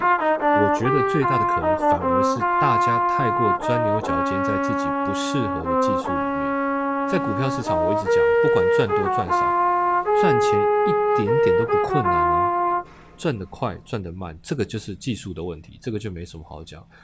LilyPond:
\new Staff \with { instrumentName = "trombone" } { \time 4/4 \tempo 4 = 149 f'8 dis'8 d'4 g'4 f'4 | dis'8 d'8 c'4 f'2~ | f'4 dis'4 cis'2~ | cis'2 c'4 cis'4~ |
cis'2. dis'4 | ais'2 gis'8 fis'8 f'4~ | f'4 gis'2. | ais'4 gis'8 fis'8 f'2 | }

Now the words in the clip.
我觉得最大的可能反而是大家太过钻牛角尖，在自己不适合的技术里面。在股票市场，我一直讲，不管赚多赚少，赚钱一点点都不困难呢。赚得快，赚得慢，这个就是技术的问题，这个就没什么好讲。